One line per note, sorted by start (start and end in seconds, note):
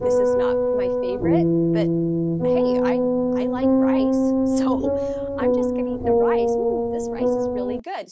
0.00 1.20 B3
1.21 2.39 E3
2.39 3.58 B3
3.58 4.78 C4
4.82 5.39 C#4
5.39 5.99 B3
6.03 7.18 A#3
7.18 7.78 B3